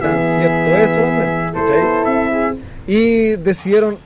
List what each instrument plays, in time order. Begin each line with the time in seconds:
0.00 tuba E3, horn B3, flute G#4, trumpet E5
1.52 tuba A3, horn E4, flute A4, trumpet C5
1.79 tuba B3
2.04 tuba C4, trumpet E5
2.30 flute G#4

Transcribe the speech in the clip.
tan cierto es eso también, ¿cachai? Y decidieron